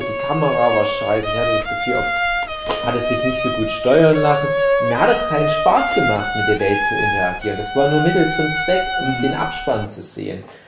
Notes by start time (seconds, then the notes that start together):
0.00 C#5
1.23 D#5
1.64 F5
2.47 D#5
4.13 C#5
4.94 D#5
5.76 F5
6.18 F#5
6.59 G#5
7.40 F#5